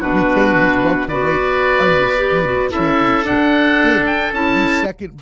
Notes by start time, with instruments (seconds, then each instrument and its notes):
0.00 bassoon B2, clarinet D4, oboe F#4 B4
1.07 bassoon B3, clarinet F#4, oboe B4 D5
2.17 clarinet G4
2.44 clarinet F#4
2.69 bassoon C#4, clarinet E4, oboe A4 E5
3.23 bassoon D4, clarinet D4, oboe F#5
4.06 oboe G5
4.32 bassoon C#4, clarinet E4, oboe A5